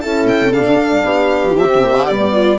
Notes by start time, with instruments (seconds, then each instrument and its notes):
0.00 bassoon C#4, horn E4, viola A4, violin A5
0.27 violin G5
0.49 horn D4, bassoon D4, violin F5
1.03 bassoon B3, viola G4
1.55 horn C4, bassoon C4, violin E5
2.06 bassoon G3, horn B3, violin D5
2.32 viola F4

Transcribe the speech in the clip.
de filosofia. Por outro lado,